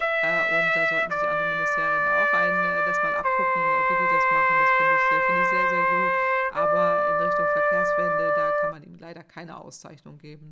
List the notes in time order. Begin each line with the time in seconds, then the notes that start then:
0.00 E5
1.10 D5
3.24 C5
6.56 D5